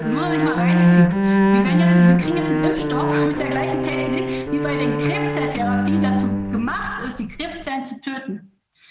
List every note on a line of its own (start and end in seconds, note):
0.00 0.55 D#3
0.55 1.11 F3
1.11 1.65 G3
1.65 2.21 F3
2.22 2.77 D#3
2.78 3.33 D3
3.35 4.45 C3
4.45 5.55 D3
5.55 6.66 G2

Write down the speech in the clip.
Das muss man sich mal reinziehen. Wir, werden jetzt, wir kriegen jetzt einen Impfstoff mit der gleichen Technik, die bei der Krebszelltherapie dazu gemacht ist, die Krebszellen zu töten.